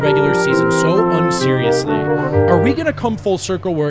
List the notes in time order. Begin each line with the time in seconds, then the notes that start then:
0.00 G3 D4 G4 A#4
0.24 F3
0.47 E3 C4
0.95 F3 F4 A4
1.40 C3 D#4 G4
1.60 A#3
1.84 D3 A3 D4 F#4
2.05 A#3
2.20 C4
2.30 G2 A#3 G4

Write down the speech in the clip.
regular season so unseriously. Are we going to come full circle where